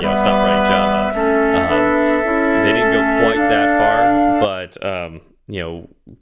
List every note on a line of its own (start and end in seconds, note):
0.00 1.11 G3
0.00 1.13 B3
0.00 1.13 B4
0.00 3.35 E5
1.14 1.67 A3
1.14 1.67 C#4
1.14 4.45 A4
1.67 2.23 B3
1.67 2.22 D4
2.24 2.79 C#4
2.24 2.78 E4
2.78 3.34 A3
2.78 3.32 C#4
3.32 4.43 D4
3.32 4.45 D4
3.32 4.45 F5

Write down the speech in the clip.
you know stop writing java. Um, they didn't go quite that far but um, you know